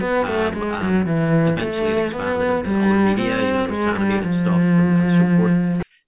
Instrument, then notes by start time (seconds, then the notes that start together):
cello
0.00 B3
0.26 A3
0.54 G#3
0.82 F#3
1.05 E3
1.59 A3
2.12 B3
2.65 G3
3.17 C4
3.69 G#3
3.96 G3
4.22 F3